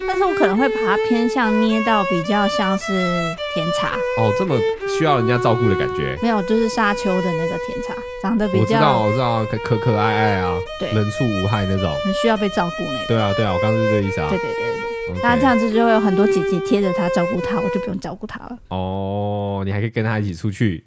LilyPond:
\new Staff \with { instrumentName = "violin" } { \time 4/4 \tempo 4 = 107 fis'8 g'8 a'4. b'8 cis''4 | d''4 e''4 d''4 b'4 | a'8 g'8 fis'2 b'4~ | b'2. c''4~ |
c''4 ais'2 dis''4~ | dis''4 d''4 dis''4. d''8 | c''4 ais'2 c''4 | g'2 c''4 b'4 | }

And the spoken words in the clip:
但是我可能会把它偏向捏到比较像是甜茶哦，这么需要人家照顾的感觉。没有，就是沙丘的那个甜茶，长得比较我知道，我知道，可可爱爱啊，对，人畜无害那种，很需要被照顾那种。对啊，对啊，我刚刚是这个意思啊。对对对对，那 Okay 这样子就会有很多姐姐贴着他照顾他，我就不用照顾他了。哦，你还可以跟他一起出去。